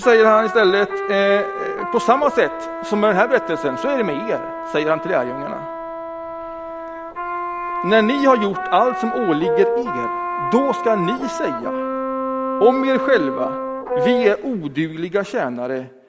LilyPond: \new Staff \with { instrumentName = "trombone" } { \time 4/4 \tempo 4 = 134 fis'2 g'2 | f'4 e'2.~ | e'1~ | e'1 |
f'2. fis'4~ | fis'4 ais4 f'2~ | f'4 e'4 c'2~ | c'2. b4 | }